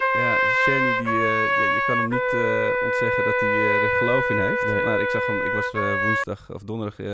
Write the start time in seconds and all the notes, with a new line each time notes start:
0.00 C5
1.05 C#5
2.11 B4
5.74 C#5